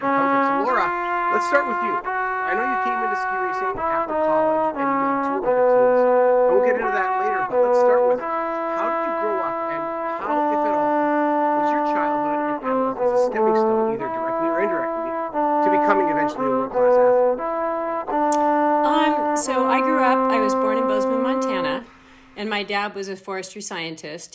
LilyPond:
\new Staff \with { instrumentName = "trombone" } { \time 4/4 \tempo 4 = 88 cis'4 f'2 fis'4~ | fis'4. e'8 dis'4 cis'4 | b2 fis'4 b4 | e'2. d'4~ |
d'2~ d'8 c'8 b8 a8~ | a8 e'2 d'4. | c'8 b4 e'4 d'4.~ | d'8 c'2.~ c'8 | }